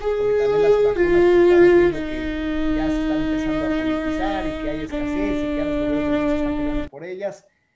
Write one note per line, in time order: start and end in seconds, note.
0.00 0.96 G#4
0.96 1.92 F4
1.92 4.87 D#4
4.90 6.87 D4